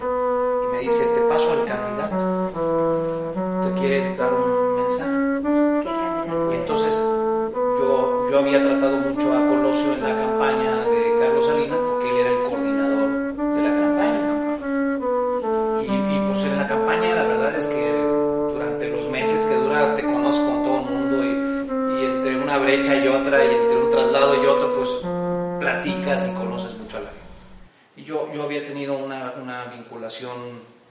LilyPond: \new Staff \with { instrumentName = "bassoon" } { \time 4/4 \tempo 4 = 72 b4 ais4 gis8 fis8 e4 | fis4 b4 cis'8 d'8 e'8 e8 | a4 b4 cis'4 d'4 | a4 ais4 b4 cis'4 |
d'4. cis'8 b8 a8 g4 | a4 d2 a4 | d'4 cis'4 c'4 cis'4 | ais4 b4 f4 fis4 | }